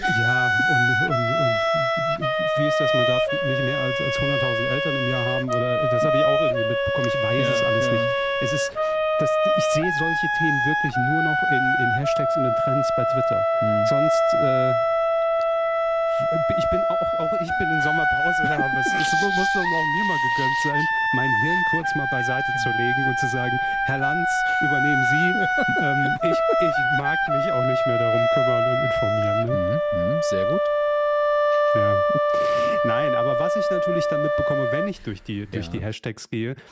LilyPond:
\new Staff \with { instrumentName = "clarinet" } { \time 4/4 \tempo 4 = 55 fis''4 e''4 dis''4 cis''4~ | cis''4 dis''4 cis''2 | dis''4 gis''4 fis''4 e''4~ | e''1 |
fis''4 g''4 ais''4 a''4 | g''2 fis''2 | e''8 fis''16 g''16 e''2 d''4~ | d''1 | }